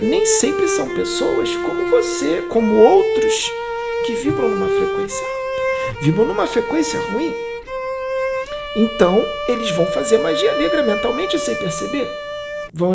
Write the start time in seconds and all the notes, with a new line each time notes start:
0.00 A4
0.43 G4
0.86 F4
2.57 A#4
2.97 A4
3.41 A#4
4.23 G4
5.08 C5
5.93 A#4
7.66 C5
8.46 D5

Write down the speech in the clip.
nem sempre são pessoas como você, como outros que vibram numa frequência alta, vibram numa frequência ruim. Então, eles vão fazer magia negra mentalmente sem perceber. Vão